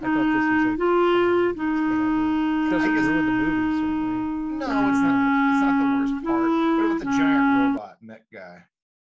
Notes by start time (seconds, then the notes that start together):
0.00 D#4
0.76 F4
1.54 D#4
4.65 C#4
6.22 E4
7.01 C#4